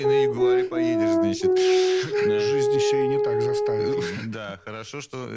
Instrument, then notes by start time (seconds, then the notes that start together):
horn
0.00 G#4
0.36 F#4
0.71 E4
1.40 F#4
2.09 G#4